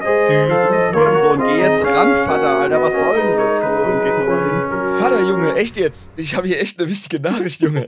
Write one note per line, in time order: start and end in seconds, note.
0.00 0.47 G#3
0.00 0.48 G#4
0.00 0.93 C5
0.00 0.44 D#5
0.47 0.91 F3
0.47 0.94 A4
0.47 0.71 F5
0.71 0.92 D#5
0.92 1.36 A#3
0.92 1.13 F4
0.92 1.38 A#4
0.92 1.37 C#5
1.13 1.35 F#4
1.36 1.81 C4
1.36 1.58 F4
1.36 2.27 G#4
1.36 1.84 D#5
1.58 1.80 D#4
1.82 2.70 C#4
1.82 2.26 C#4
1.82 2.26 F5
2.26 2.70 A#3
2.26 3.16 F#4
2.26 2.71 F#5
2.70 2.92 B3
2.70 2.91 B3
2.70 3.37 D#5
2.91 3.14 A#3
2.91 3.13 C#4
3.14 3.80 G#3
3.14 4.25 D#4
3.14 3.37 B4
3.37 3.60 A#4
3.37 3.60 C#5
3.60 4.69 G#4
3.60 4.70 B4
3.84 4.26 F#3
4.26 4.48 F3
4.26 5.61 C#4
4.48 4.70 C#3
4.69 5.60 F#3
4.69 5.58 F#4
4.69 5.59 A#4